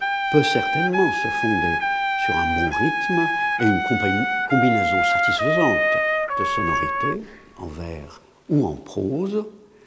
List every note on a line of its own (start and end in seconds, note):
0.00 0.90 G5
0.92 1.80 G#5
1.80 2.69 G5
2.70 3.59 G#5
3.59 4.49 F#5
4.49 5.38 F5
5.38 6.27 D#5
6.28 7.18 C#5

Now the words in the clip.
peut certainement se fonder sur un bon rythme et une combinaison satisfaisante de sonorités en vers ou en prose,